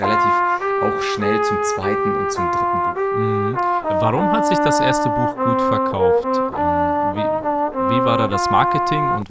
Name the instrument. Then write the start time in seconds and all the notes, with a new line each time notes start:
trombone
0.02 F4
0.60 G4
1.20 G#4
1.82 G4
2.36 F4
2.95 G4
3.54 F4
3.83 D#4
4.18 D4
5.35 C4
5.95 A#3
6.22 C4
6.56 D4
7.15 D#4
7.42 D4
7.73 C4
8.31 F4